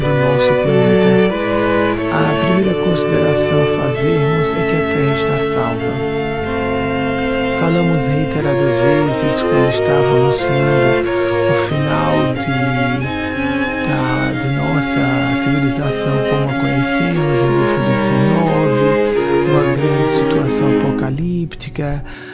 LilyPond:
<<
  \new Staff \with { instrumentName = "violin" } { \time 4/4 \tempo 4 = 91 d''2. cis''4 | d''2 e''2~ | e''8. f''2.~ f''16~ | f''8. cis''4 dis''2 f''16~ |
f''8. cis''4 dis''4 f''4 gis''16~ | gis''4~ gis''16 fis''8 f''2~ f''16 | dis''4 f''4 cis''2 | c''4 ais'8 c''16 cis''16 ais'4 gis'4 | }
  \new Staff \with { instrumentName = "violin" } { \time 4/4 b'4 a'4 b'4 a'4~ | a'1~ | a'4.~ a'16 c''2~ c''16~ | c''8. ais'4. a'8 ais'4 c''16~ |
c''8. ais'4 gis'2~ gis'16~ | gis'1~ | gis'2 ais'2 | gis'2 g'4 dis'4 | }
  \new Staff \with { instrumentName = "viola" } { \time 4/4 fis'2 e'2 | fis'2 cis'2~ | cis'4.~ cis'16 c'2~ c'16~ | c'8. f'4 dis'8 f'8 fis'4 f'16~ |
f'4.~ f'16 dis'4 cis'4 dis'16~ | dis'16 cis'8 dis'4~ dis'16 cis'2 | gis4 cis'4 f'4 dis'4~ | dis'4 f'4 dis'8 cis'8 c'4 | }
  \new Staff \with { instrumentName = "cello" } { \time 4/4 b4 fis4 gis4 a4 | d2 a2~ | a1~ | a8. ais4 c'4 ais4 a16~ |
a8. ais4 c'4 cis'4 c'16~ | c'4.~ c'16 cis'2~ cis'16 | c'4 cis'4 ais8 gis8 g4 | gis4 cis4 dis4 gis,4 | }
>>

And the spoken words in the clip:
do nosso planeta. A primeira consideração a fazermos é que a Terra está salva. Falamos reiteradas vezes quando estavam anunciando o final de da, de nossa civilização como a conhecemos em 2019, uma grande situação apocalíptica,